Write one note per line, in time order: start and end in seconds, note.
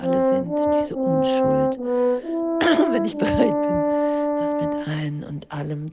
0.00 0.44 C4
0.44 0.89 D4
0.93 1.77 C4
1.77 2.21 B3
2.23 3.12 E4
3.12 4.89 D4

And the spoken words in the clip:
alle sind, diese Unschuld, wenn ich bereit bin, das mit allen und allem